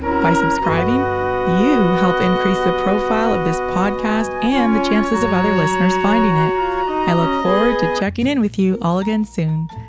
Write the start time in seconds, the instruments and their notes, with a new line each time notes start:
0.00 bassoon C#4, clarinet E4, oboe A#4, flute A#5
0.60 bassoon B3, clarinet F#4, oboe D#5
0.74 flute F#5
3.96 flute G#5
4.50 bassoon C#4, clarinet F4, oboe C#5
5.10 bassoon F#3, clarinet F#4, flute A#5
6.29 bassoon F#4
6.56 bassoon F4
6.87 bassoon D#4, oboe D#5
7.17 bassoon C#4
7.43 bassoon B3, clarinet G#4, flute G#5